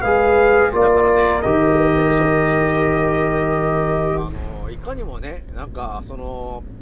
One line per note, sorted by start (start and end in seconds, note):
0.00 0.72 G#3
0.00 0.71 G#4
0.00 0.71 B4
0.00 0.71 F5
0.71 1.43 A#3
0.71 1.42 F4
0.71 4.27 A#4
0.71 1.41 D5
1.41 4.27 D#3
1.41 4.27 G4
1.41 4.24 D#5